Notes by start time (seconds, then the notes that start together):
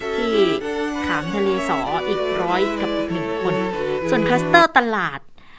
0.00 C#4 F#4 A4 E5
0.30 E4 G4
0.60 D4 A4 F#5
0.94 B4
1.21 A#3 C#4 C#5
1.56 E5
1.84 B3 F#4 B4 D5
2.17 A3
2.46 G#3 E4 E5
2.77 D5
3.08 A3 A4 C#5
3.39 F#3 F#4
3.55 E4
3.72 D3 F#4 B4
4.01 E3 E4 G#4
4.33 D4 F#4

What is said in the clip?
ที่ขามทะเลสออีกร้อยกับอีกหนึ่งคนส่วนคลัสเตอร์ตลาด